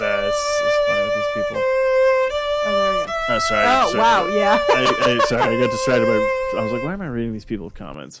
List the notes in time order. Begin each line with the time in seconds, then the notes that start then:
0.00 D5
1.54 C5
2.29 D5
3.07 E5
3.81 D5
5.37 C5